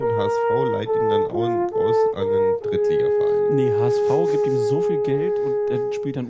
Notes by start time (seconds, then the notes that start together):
0.00 A#4
0.86 A4
1.32 F4
1.71 A4
2.18 A#4
2.61 G#4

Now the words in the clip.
und HSV leiht ihn dann au- aus an einen Drittligaverein. Nee, HSV gibt ihm so viel Geld und er spielt dann